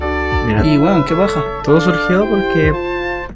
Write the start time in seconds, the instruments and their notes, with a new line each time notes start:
0.00 tuba D4, horn F#4, flute A4, oboe D5
0.55 tuba C#4, horn E4, oboe E5
0.81 flute B4
1.06 tuba A3, horn A4, flute C#5
1.64 tuba D4, flute D5, oboe F5
2.17 tuba E4, horn G4, flute C5, oboe G5
2.71 tuba F4, horn F4, oboe A5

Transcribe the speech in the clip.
Mira, Y weón, ¿qué baja? todo surgió porque